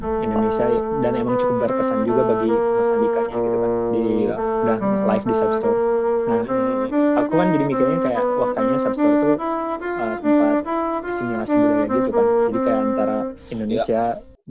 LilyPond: \new Staff \with { instrumentName = "bassoon" } { \time 4/4 \tempo 4 = 144 a2. b4 | c'4 a4 ais2 | ais,2~ ais,8 a4 g8~ | g8 a4 ais2 c'8~ |
c'8 d'4 dis'4 c'4 b8~ | b8 c'4 d'4 e'4 f'8~ | f'8 d'4 e'4 f'4 d'8~ | d'8 c'8 ais4 c'2 | }